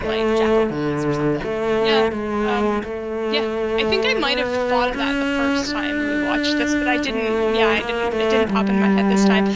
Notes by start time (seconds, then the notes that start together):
0.01 A3
0.70 D3
1.43 A3
2.12 G#3
2.83 A3
4.22 B3
4.94 C#4
5.65 D4
7.07 A3
7.79 A#3
8.12 A3
8.48 G3